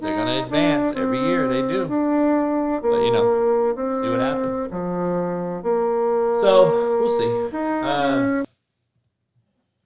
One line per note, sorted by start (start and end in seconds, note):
0.00 0.47 D#4
0.49 0.94 D4
0.94 1.87 C4
1.88 2.82 D4
2.82 3.75 A#3
3.75 4.68 C4
4.70 5.62 F3
5.62 7.50 A#3
7.51 7.98 D#4
7.98 8.45 C#4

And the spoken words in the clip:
They're going to advance every year. They do. But, you know, see what happens. So we'll see. Um,